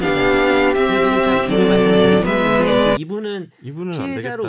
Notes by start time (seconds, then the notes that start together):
0.00 B3 D4 G4 F5
0.74 C4 E5
1.48 F#3 A4 D5
2.22 G#3 B3 B4 E5
2.66 D5